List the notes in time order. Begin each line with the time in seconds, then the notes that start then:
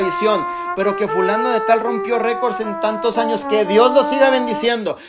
0.00 F4
0.79 G4
1.07 A4
1.85 G4
2.11 F#4
2.63 E4
3.13 D4
3.39 C#4
3.64 D4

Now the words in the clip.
visión, pero que fulano de tal rompió récords en tantos años, que Dios lo siga bendiciendo.